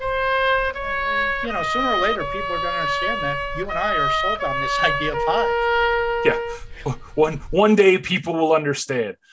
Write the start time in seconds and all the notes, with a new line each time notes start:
0.00 C5
0.74 C#5
1.48 D#5
2.18 C#5
3.68 D#5
4.39 C#5
5.12 A#4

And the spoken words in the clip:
uh, you know, sooner or later, people are going to understand that you and I are sold on this idea of Hive. Yeah, one one day people will understand.